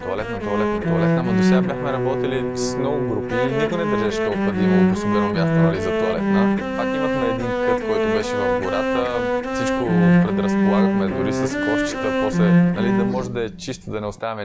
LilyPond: \new Staff \with { instrumentName = "cello" } { \time 4/4 \tempo 4 = 146 b8 ais8 gis4 e4 fis4 | b,1 | b8 a8 gis4 a8 g8 fis4 | gis4 e4 a4 g4 |
c'2 b4 a4 | b4 c'4 b4 c'4 | f4 g2 c4 | d'4 c'4 f4 g4 | }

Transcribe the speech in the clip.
туалетна, туалетна, туалетна, но до сега бяхме работили с много групи и никой не държеше толкова да има обособено място нали, за туалетна. Пак имахме един кът, който беше в гората, всичко предразполагахме дори с кошчета, после нали, да може да е чисто, да не оставяме